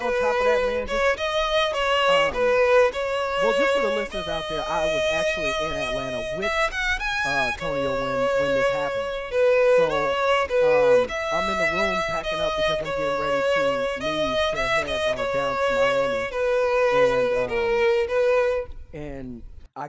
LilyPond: \new Staff \with { instrumentName = "violin" } { \time 4/4 \tempo 4 = 103 b'4. cis''8 dis''4 cis''4 | b'4 cis''2 dis''4~ | dis''2. e''8 fis''8 | gis''4 cis''2. |
b'4 cis''4 b'4 e''4~ | e''4 dis''4 cis''2 | dis''4 e''8 dis''8 cis''2 | b'2 ais'4 b'4 | }